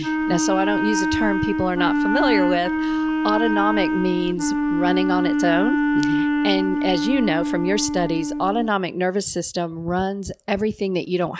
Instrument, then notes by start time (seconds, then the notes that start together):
clarinet
0.00 D#4
1.73 D4
2.60 D#4
4.35 D4